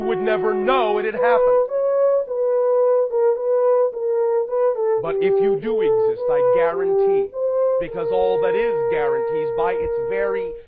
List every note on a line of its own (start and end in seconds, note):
0.00 1.12 F#4
1.15 1.68 B4
1.68 2.24 C#5
2.27 3.10 B4
3.10 3.35 A#4
3.35 3.92 B4
3.92 4.48 A#4
4.48 4.75 B4
4.75 5.03 A4
5.04 5.60 G4
5.62 6.16 A4
6.16 6.71 B4
6.71 7.27 G4
7.32 7.87 C5
7.87 10.66 A#4